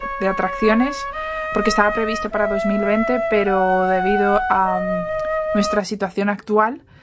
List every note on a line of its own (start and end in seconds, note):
0.00 1.12 C#5
1.12 2.28 D#5
2.31 3.44 E5
3.44 4.59 F#5
4.64 5.77 D#5